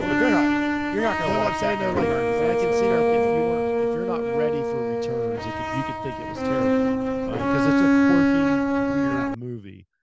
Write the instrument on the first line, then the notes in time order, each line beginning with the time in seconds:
double bass
0.00 D4
0.97 D#4
1.98 A#3
5.37 D#4
6.35 C4
7.38 C#4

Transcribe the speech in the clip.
But they're not. You're not going to no, watch I'm saying Batman though, like, Returns but I can see like if movie. you weren't, if you're not ready for returns, it could you could think it was terrible, uh, because it's a quirky, weird Yeah. movie.